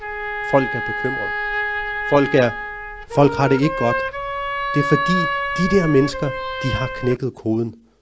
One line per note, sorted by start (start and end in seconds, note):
0.00 3.05 G#4
3.09 3.60 A#4
3.61 4.11 C5
4.11 6.12 C#5
6.12 7.14 C5